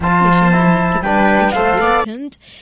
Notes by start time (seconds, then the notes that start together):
0.00 F3 F4 C5 A5
0.52 E4
1.00 G3 D4 B4 G5
1.51 A3 A4 C5 F5
1.79 B3 D5